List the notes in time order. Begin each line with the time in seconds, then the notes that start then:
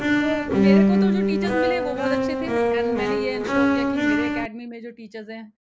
0.00 D4
0.52 G3
1.47 B3
1.97 C4
2.47 A#3
2.95 G#3
3.47 C#4
3.96 D4